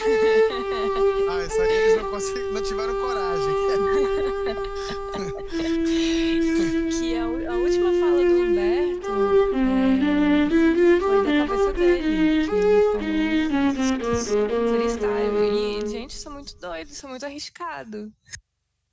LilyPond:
\new Staff \with { instrumentName = "viola" } { \time 4/4 \tempo 4 = 120 a'4 g'2 a'4 | g'1~ | g'2. e'4~ | e'2. f'4~ |
f'2 g'4 c'4 | d'4 e'8 f'8 g'8 d'8 g'8 f'8 | dis'4 gis'4 dis'4 cis'8 c'8 | ais8 gis8 ais4 gis2 | }